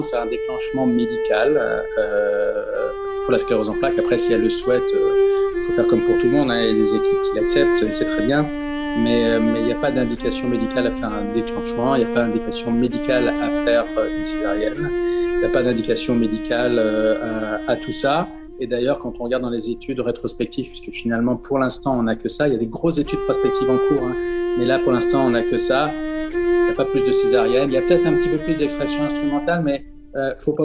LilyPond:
\new Staff \with { instrumentName = "viola" } { \time 4/4 \tempo 4 = 65 a'2. g'4 | f'4 g'4 f'4 g'4 | f'8 dis'8 d'2 c'4 | ais2 d'4 dis'4 |
f'4 dis'2. | f'1~ | f'4 g'4 f'2 | dis'8 f'8 g'4 f'8. dis'16 d'4 | }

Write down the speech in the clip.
de faire un déclenchement médical euh, pour la sclérose en plaques. Après, si elle le souhaite, euh, faut faire comme pour tout le monde. Hein, il y a des équipes qui l'acceptent et c'est très bien mais euh, il n'y a pas d'indication médicale à faire un déclenchement, il n'y a pas d'indication médicale à faire euh, une césarienne, il n'y a pas d'indication médicale euh, à, tout ça. Et d'ailleurs, quand on regarde dans les études rétrospectives, puisque finalement, pour l'instant, on n'a que ça, il y a des grosses études prospectives en cours, hein, mais là, pour l'instant, on n'a que ça. Il n'y a pas plus de césarienne. Il y a peut-être un petit peu plus d'extraction instrumentale, mais il ne faut pas